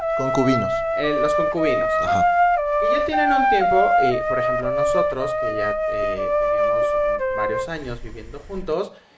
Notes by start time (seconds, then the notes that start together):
0.00 E5
1.02 D5
1.55 D#5
2.06 F5
2.56 D5
3.11 G5
3.59 F5
4.11 D#5
4.62 D5
5.16 D#5
6.16 D5
7.18 C5